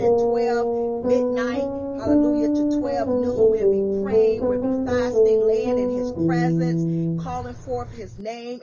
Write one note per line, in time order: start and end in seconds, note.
0.00 1.03 A#3
1.03 1.53 B3
1.53 2.04 C#4
2.06 2.82 D4
2.82 3.06 C#4
3.06 3.31 B3
3.36 3.60 A3
3.60 4.10 G3
4.10 4.36 A3
4.40 4.61 B3
4.61 4.87 C4
4.87 5.13 B3
5.13 5.64 A3
5.64 6.15 B3
6.16 7.18 E3